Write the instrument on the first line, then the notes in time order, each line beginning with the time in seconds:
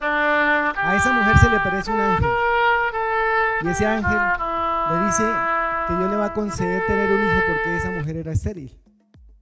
oboe
0.00 D4
0.75 G4
1.86 A4
2.21 A#4
2.92 A4
3.64 G4
4.02 F4
4.37 E4
6.58 A4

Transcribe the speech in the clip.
A esa mujer se le aparece un ángel y ese ángel le dice que Dios le va a conceder tener un hijo porque esa mujer era estéril.